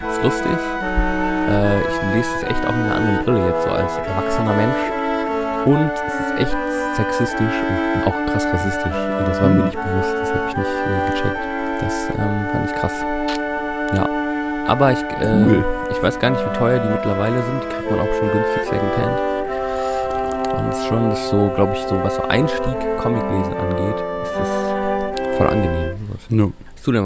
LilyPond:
<<
  \new Staff \with { instrumentName = "clarinet" } { \time 4/4 \tempo 4 = 74 fis''2 gis''4 fis''4 | e''2. fis''4 | g''2 fis''4 e''4 | fis''4 g''2 fis''4~ |
fis''1 | e''2 c''4 d''4 | e''1~ | e''4 d''2 c''4 | }
  \new Staff \with { instrumentName = "flute" } { \time 4/4 b'4 a'4 b'4. a'8 | gis'4 a'2. | b'4 a'2 b'4 | a'4 g'4 a'2~ |
a'2. b'4~ | b'2 a'4 g'4~ | g'1 | a'2 g'2 | }
  \new Staff \with { instrumentName = "cello" } { \time 4/4 e'4 dis'4 e'4 dis'4 | b4 cis'8 d'8 e'8 cis'8 d'4~ | d'4 e'4 d'2 | cis'4 d'4 e'4 d'4~ |
d'1 | b4 e'4. f'8 e'8 d'8 | c'1~ | c'2 b4 e'4 | }
  \new Staff \with { instrumentName = "bassoon" } { \time 4/4 a8 gis8 fis4 e4 b,4 | e4 a8 b8 cis'8 a8 d'8 cis'8 | b4 cis'4 d'4 g4 | a4 b4 cis'4 d'4~ |
d'2. b4 | g4 gis4 a4 b4 | c'4 c2 c'8 b8 | a8 g8 f4 g4 c4 | }
>>